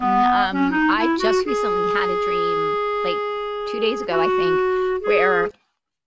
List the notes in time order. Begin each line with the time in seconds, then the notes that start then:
0.00 B3
0.51 C#4
0.70 D#4
0.97 E4
1.18 F#4
1.44 G#4
4.09 F#4
5.00 G#4